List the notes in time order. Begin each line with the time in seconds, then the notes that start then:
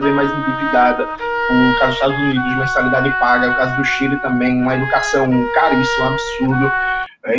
0.00 D#4
1.19 A#4
2.08 G#4
2.34 F#4
4.69 G#4
5.30 A#4
6.49 F#4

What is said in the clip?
vez mais endividada. O caso dos Estados Unidos, mensalidade paga. O caso do Chile também, uma educação caríssima, um absurdo. É,